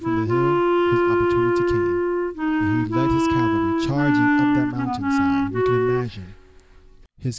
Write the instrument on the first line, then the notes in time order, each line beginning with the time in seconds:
clarinet
0.00 E4
0.26 F4
2.34 D#4
2.89 E4
3.93 D4
4.74 C#4
4.85 B3
4.98 C#4
5.51 F#4